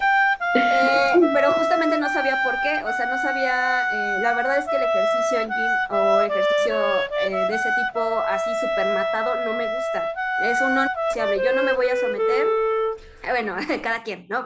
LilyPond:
\new Staff \with { instrumentName = "clarinet" } { \time 4/4 \tempo 4 = 148 g''4 f''2 e''4~ | e''4 g''2 fis''4~ | fis''2.~ fis''8 e''8~ | e''4. fis''4 e''4 d''8~ |
d''8 cis''4 d''8 e''8 fis''4 e''8~ | e''1~ | e''4 fis''2 e''8 d''8 | c''4 b'4 a'2 | }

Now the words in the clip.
Eh, pero justamente no sabía por qué, o sea, no sabía, la verdad es que el ejercicio en gym o ejercicio de ese tipo así súper matado no me gusta, es un no negociable. Yo no me voy a someter, eh, bueno, cada quien, ¿no?